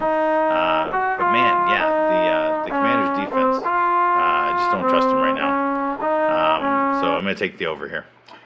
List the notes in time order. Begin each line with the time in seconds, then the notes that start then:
0.00 D#4
0.92 F#4
1.19 F4
1.79 D#4
2.70 C#4
3.31 C4
3.64 F4
4.79 C4
5.38 C#4
6.01 D#4
6.59 C#4